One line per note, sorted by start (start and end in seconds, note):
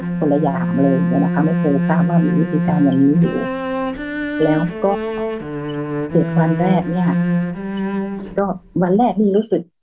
0.00 3.21 F3
3.23 3.94 C4
3.96 4.67 D4
4.69 5.40 A3
5.40 6.10 D3
6.10 6.81 E3
6.82 7.54 F3
7.54 8.25 G3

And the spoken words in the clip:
คนละอย่างเลยเนี่ยนะคะ ไม่เคยทราบว่ามีวิธีการอย่างนี้อยู่แล้วก็เจ็ดวันแรกเนี่ยก็วันแรกนี่รู้สึก